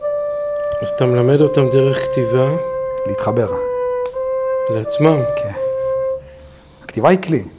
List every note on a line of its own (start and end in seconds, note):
0.00 1.38 D5
1.38 3.45 C5
3.45 4.12 B4
4.12 4.81 C5
4.84 5.53 D5
5.54 6.23 C5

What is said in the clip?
אז אתה מלמד אותם דרך כתיבה להתחבר. לעצמם? כן. הכתיבה היא כלי,